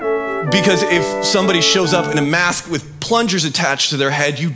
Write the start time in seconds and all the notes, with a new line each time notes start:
0.00 A3 C#4 A4 E5
0.25 G4
0.45 B3 D4 F#4 D5
0.68 A3
0.90 G3 B4 E5
1.36 A3 C#4 A4
1.81 D3 A3 F#5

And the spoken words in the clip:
because if somebody shows up in a mask with plungers attached to their head, you